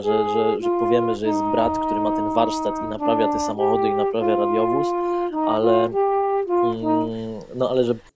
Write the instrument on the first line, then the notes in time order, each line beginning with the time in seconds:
saxophone
0.00 G#4
0.57 F4
1.20 D#4
2.96 D4
3.54 G4
4.16 F4
5.29 D#4
5.59 F4
5.89 G4
6.45 F4
6.80 D#4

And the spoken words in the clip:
że, że, że powiemy, że jest brat, który ma ten warsztat i naprawia te samochody i naprawia radiowóz, ale, mm, no ale że